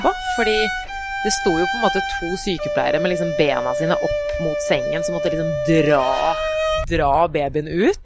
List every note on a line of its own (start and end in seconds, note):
0.00 0.86 F#5
0.87 2.58 G5
2.58 5.99 D5
5.99 6.84 D#5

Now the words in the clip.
på. Fordi det sto jo på en måte to sykepleiere med liksom bena sine opp mot sengen, som måtte liksom dra, dra babyen ut.